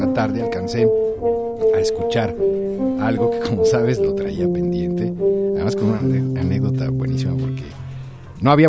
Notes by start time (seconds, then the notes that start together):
0.00 C4
0.39 A#3
0.76 A3
1.21 A#3
1.58 A3
1.97 A#3
2.38 G3
2.78 C4
3.16 A#3
3.56 A3
3.96 G3
4.37 F3
5.19 G3
5.99 C3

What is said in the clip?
la tarde, alcancé a escuchar algo que, como sabes, lo traía pendiente. Además, con una anécdota buenísima porque no había